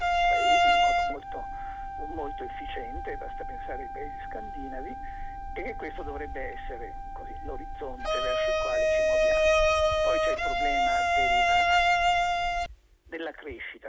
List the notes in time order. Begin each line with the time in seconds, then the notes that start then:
0.00 F5
1.15 G5
8.05 D#5
10.37 F5